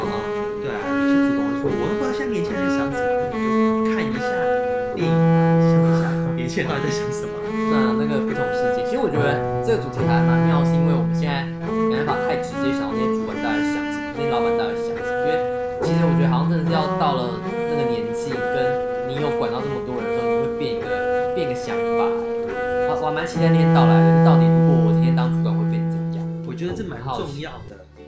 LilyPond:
\new Staff \with { instrumentName = "double bass" } { \time 4/4 \tempo 4 = 72 gis4 cis'4 gis4 cis'8 b8 | a4 b4 e2 | gis4 a4 b4 b,4 | e2 a8 b8 cis'8 a8 |
d'4 ais4 b4 e4 | fis4 ais4 b4 ais8 gis8 | ais4 b4 ais4 b4 | e1 | }